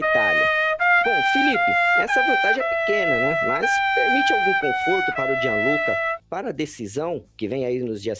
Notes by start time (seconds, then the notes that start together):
0.01 D#5
0.79 F5
1.03 G5
1.54 F5
2.07 G5
2.59 E5
3.61 G5
4.62 F#5
5.15 E5